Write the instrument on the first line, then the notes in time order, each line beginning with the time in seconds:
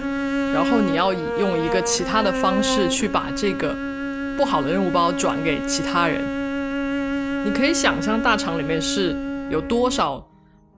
cello
0.00 C#4
0.99 A#3
1.99 C4
3.02 C#4